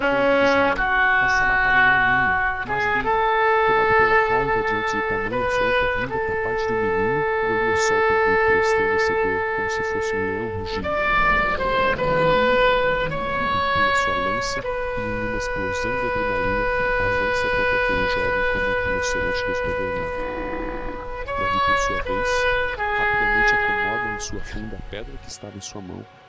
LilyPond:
\new Staff \with { instrumentName = "oboe" } { \time 4/4 \tempo 4 = 79 cis'4 fis'2~ fis'8 gis'8 | a'2. b'4 | a'1~ | a'2~ a'16 d''4 c''8 b'16~ |
b'4~ b'16 cis''2 b'8.~ | b'1~ | b'1 | cis''4 b'4 gis'2 | }